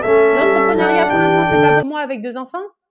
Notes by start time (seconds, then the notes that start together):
0.00 A3 C#4 A4 E5
0.39 G3
0.75 F#3 D4 F#5
1.09 E3 G4 G5
1.47 D3 A4